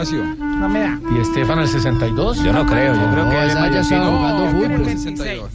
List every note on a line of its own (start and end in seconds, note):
0.00 0.33 D#4
0.36 1.00 D4
1.00 2.32 E4
2.32 5.28 D4